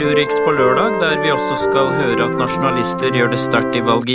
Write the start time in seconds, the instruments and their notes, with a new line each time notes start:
0.00 tuba A3, trombone C4, horn A4, trumpet C5
0.27 trombone D4
0.55 tuba G3, trombone D#4
1.05 tuba F#3, trombone D4, trumpet D5
1.33 trumpet C5
1.58 tuba G3, horn G4, trumpet A#4
1.84 tuba F3
2.09 tuba E3, trombone C4, trumpet C5
2.36 trumpet A#4
2.45 horn F4, trumpet A4
2.52 tuba F3
2.99 tuba C3, horn E4, trumpet G4
3.52 tuba C4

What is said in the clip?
Urix på lørdag, der vi også skal høre at nasjonalister gjør det sterkt i valget